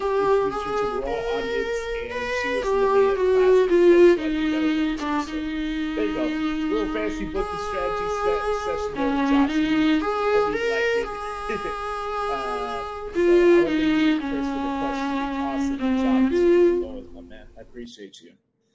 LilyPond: \new Staff \with { instrumentName = "viola" } { \time 4/4 \tempo 4 = 114 g'4 gis'4 ais'2 | b'4 g'4 fis'4 f'4 | dis'4. d'8 dis'2~ | dis'2 gis'2~ |
gis'4 cis'4 dis'4 gis'4 | ais'4 gis'2.~ | gis'4 f'4 dis'4 cis'4~ | cis'2 c'4 f'4 | }